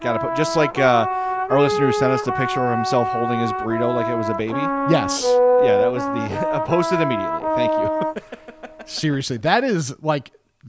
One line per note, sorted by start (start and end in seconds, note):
0.00 0.74 E4
0.76 1.49 F#4
1.49 2.23 G#4
2.26 3.69 F#4
3.69 4.43 E4
4.51 5.20 C#4
5.20 5.93 B3
5.93 6.30 C#4
6.31 6.68 D#4
6.69 7.41 E4
7.41 8.15 D#4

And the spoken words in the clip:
Got to put just like uh, our listener who sent us the picture of himself holding his burrito like it was a baby. yes, Yeah, that was the I posted immediately. Thank you. seriously, that is like